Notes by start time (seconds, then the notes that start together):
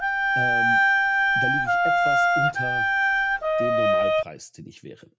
0.00 G5
1.66 F5
2.54 G5
3.41 D#5